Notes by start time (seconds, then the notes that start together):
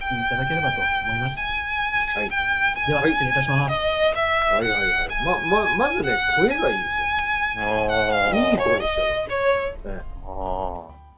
0.00 G5
1.36 G#5
2.30 G5
2.75 G#5
3.68 D#5
4.15 E5
4.61 F#5
5.09 G#5
6.03 F#5
6.49 G#5
7.88 F#5
8.11 F5
8.33 D#5
8.59 C#5
8.80 D#5
9.29 C#5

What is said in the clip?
きいただければと思います。えはい。では、はい失礼いたします。はいはいはい。ま、ま、まずね、声がいいですよ。あいい声してるんですよ。えあえあ。